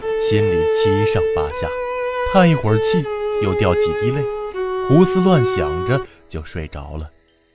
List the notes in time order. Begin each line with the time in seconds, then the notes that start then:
0.00 A4
1.49 B4
2.67 A4
3.03 G#4
4.53 F#4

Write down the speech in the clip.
心里七上八下，叹一会儿气，又掉几滴泪，胡思乱想着就睡着了。